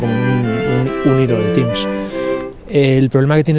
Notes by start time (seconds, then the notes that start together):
0.00 G3 D4 B4 G5
0.42 A3 C4 A4 F5
0.64 B3 D4
0.84 C4 E4 G4 E5
1.04 G4
1.25 F3 F4 A4 D5
1.48 E4
1.68 G3 D4 B4
2.09 C3 E4 G4 C5